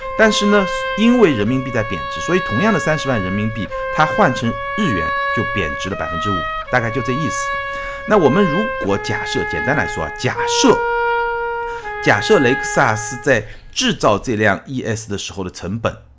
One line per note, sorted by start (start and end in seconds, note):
0.00 1.46 C5
1.46 3.68 C#5
3.69 4.43 C5
4.43 5.90 C#5
5.90 6.64 D#5
6.66 8.12 C#5
8.12 8.87 C5
8.88 10.35 G#4
10.35 11.82 A#4
11.82 13.30 G#4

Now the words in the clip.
但是呢，因为人民币在贬值，所以同样的三十万人民币，它换成日元就贬值了百分之五，大概就这意思。那我们如果假设，简单来说啊，假设 假设雷克萨斯在制造这辆 ES 的时候的成本。